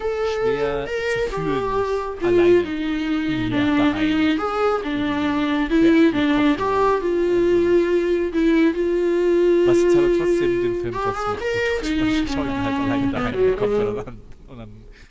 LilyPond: \new Staff \with { instrumentName = "viola" } { \time 4/4 \tempo 4 = 137 a'2 ais'4 g'4~ | g'4 f'4 dis'2 | d'4 dis'4 gis'4 d'4~ | d'4 e'4 d'4 g'4 |
f'2. e'4 | f'1~ | f'4 g'8 gis'8 ais'4 dis'4 | cis'2 b8 fis8 gis4 | }